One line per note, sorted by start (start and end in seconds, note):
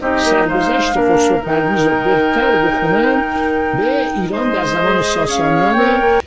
0.00 0.24 C4
0.00 0.91 D#4
0.00 0.47 G4
0.00 0.48 D#5
0.24 0.48 A#3
0.47 0.95 G#3
0.47 0.95 C5
0.47 1.44 F5
0.91 1.43 A#3
0.91 1.39 D4
0.91 4.31 A#4
1.41 4.31 D#3
1.41 4.77 D#4
1.41 4.32 G5
4.31 5.27 G#3
4.31 5.27 C5
4.31 5.28 D#5
4.82 5.75 G#4
5.27 5.75 C#4
5.27 6.20 C#5
5.27 5.73 F5
5.73 5.99 C4
5.73 6.20 A#4
5.73 6.20 G5
6.00 6.20 A#3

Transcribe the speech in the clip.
سرگذشت خسرو پرویز رو بهتر بخونن به ایران در زمان ساسانیان